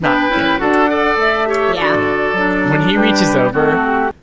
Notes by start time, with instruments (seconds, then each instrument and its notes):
0.01 bassoon B3, clarinet D4, oboe B4, flute G5
0.29 bassoon C#4, clarinet E4
0.57 bassoon D4, clarinet F#4, oboe A4, flute F#5
0.88 clarinet A4, oboe D5
1.16 bassoon A3, flute E5
1.45 clarinet G4, oboe C#5
1.75 bassoon D3, clarinet F#4, oboe A4, flute D5
2.32 bassoon F#3, clarinet D4
2.94 bassoon G3, oboe G4, flute B4
3.50 bassoon A3, clarinet C4, oboe F#4, flute A4
3.85 flute G4